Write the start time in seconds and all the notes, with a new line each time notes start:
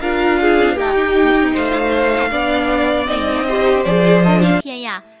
0.00 D4 F4 A#4 F5
0.40 G#4
0.75 D#4 G4 G5
1.52 A3 C5 F5
2.30 B3 D4 D5
3.06 C4 D#4 D#5
3.46 G4 C5
3.84 F3 G#4 D5
4.22 D4 D#5
4.43 F5